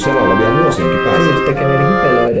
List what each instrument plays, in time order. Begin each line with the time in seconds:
0.00 bassoon C3, clarinet D#4, oboe G4, flute C5
0.37 clarinet F4, flute D5
0.75 bassoon C4, clarinet G4, oboe C5, flute D#5
1.53 bassoon F3, clarinet G#4, oboe D5, flute F5